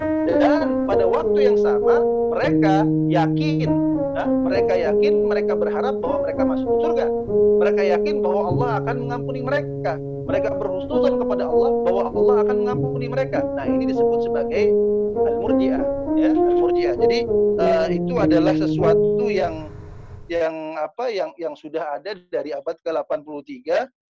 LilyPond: \new Staff \with { instrumentName = "tuba" } { \time 4/4 \tempo 4 = 99 dis'8 d'8 c'8 ais8 gis4 ais4 | dis2 dis'8 cis'8 c'8 ais8 | gis2 cis'8 c'8 ais4 | gis2 cis2~ |
cis4 cis'4 b4 ais4 | gis4 cis4 cis'8 c'8 ais4 | gis4 ais8 c'8 cis'8 dis'8 f'4 | ais8 gis8 fis8 f8 dis4 gis4 | }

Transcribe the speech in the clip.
dan pada waktu yang sama mereka yakin Ya, mereka yakin, mereka berharap bahwa mereka masuk surga. Mereka yakin bahwa Allah akan mengampuni mereka. Mereka berhusnuzon kepada Allah bahwa Allah akan mengampuni mereka. Nah, ini disebut sebagai al-murji'ah, ya, al-murji'ah. Jadi uh, itu adalah sesuatu yang yang apa yang yang sudah ada dari abad ke-83